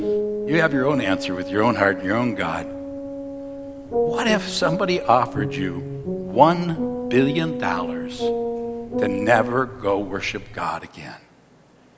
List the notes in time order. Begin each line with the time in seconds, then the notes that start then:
0.00 G#3
0.69 C#4
3.92 A#3
4.26 F#3
4.62 C#4
5.35 C#3
6.05 F#3
6.76 B3
8.19 A#3
8.93 B3